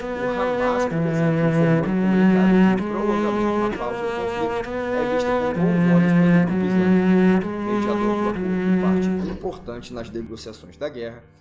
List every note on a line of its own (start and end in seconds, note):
0.00 0.91 B3
0.91 1.83 E3
1.85 2.78 F#3
2.79 3.71 G#3
3.75 4.64 A#3
4.64 5.55 B3
5.55 6.47 F3
6.49 7.41 F#3
7.42 8.34 G#3
8.35 9.27 F#3